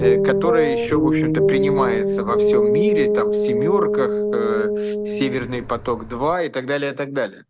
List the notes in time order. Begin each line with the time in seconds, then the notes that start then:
0.00 G3
0.43 A#3
0.91 D#3
1.36 G3
2.27 G#3